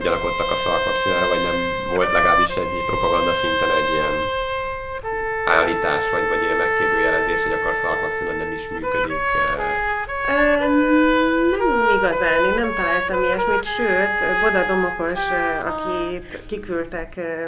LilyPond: \new Staff \with { instrumentName = "oboe" } { \time 4/4 \tempo 4 = 119 c''1 | d''4 c''2.~ | c''2 a'2~ | a'1~ |
a'4. b'8 cis''4 gis'4 | cis''4 b'2 ais'4 | b'4 cis''4 b'8 ais'8 gis'4~ | gis'2 g'4 dis'4 | }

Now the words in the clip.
gyanakodtak a szalkvakcinára, vagy nem volt legalábbis egy propaganda szinten egy ilyen állítás, vagy, vagy ilyen megkérdőjelezés, hogy akkor a szalkvakcina nem is működik? Nem igazán, én nem találtam ilyesmit, sőt, Boda Domokos, akit kiküldtek